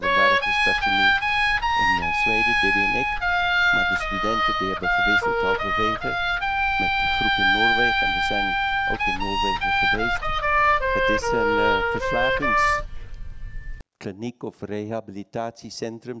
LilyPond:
\new Staff \with { instrumentName = "oboe" } { \time 4/4 \tempo 4 = 150 cis''4 gis''4 g''4 gis''4 | ais''4 gis''2. | f''2 dis''2 | f''4 ais'4 dis''4 f''4 |
g''1~ | g''2~ g''8 gis''8 ais''4 | g''4 f''8 dis''8 d''4 c''4 | ais'2 c''4 d''4 | }